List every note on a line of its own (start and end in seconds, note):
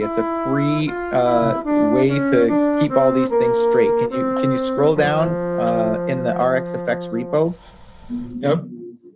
0.00 0.82 E4
0.86 1.24 F4
1.24 1.64 E4
1.64 2.05 D4
2.08 2.47 C#4
2.47 2.88 D4
2.88 3.29 C4
3.29 4.09 A#3
4.09 4.91 C4
4.95 7.41 F3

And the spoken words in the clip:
It's a free uh, way to keep all these things straight. Can you can you scroll down uh, in the rxfx repo? Yep